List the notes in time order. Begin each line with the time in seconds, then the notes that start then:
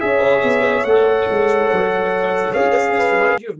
0.00 C#4 G#4 C#5 E5
0.42 B3
0.84 A3 A4 F#5
1.29 G#3
1.72 F#3
2.53 C#4 G#4 F5
2.97 B4